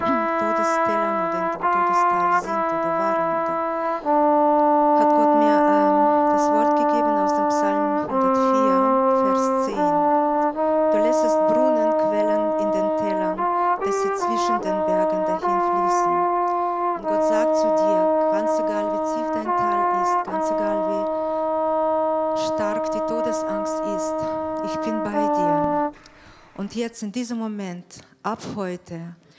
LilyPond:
\new Staff \with { instrumentName = "trombone" } { \time 4/4 \tempo 4 = 74 e'2 f'4 e'4~ | e'4 d'2.~ | d'2 c'2 | d'4 dis'2.~ |
dis'8 f'8 g'8 f'8 dis'4 f'4~ | f'4 dis'2. | f'4 dis'2.~ | dis'2. d'4 | }